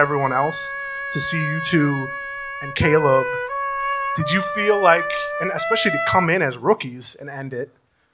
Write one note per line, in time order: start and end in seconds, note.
0.00 2.78 C#5
2.80 3.48 B4
3.48 4.18 C#5
4.19 5.56 D5
5.56 6.26 E5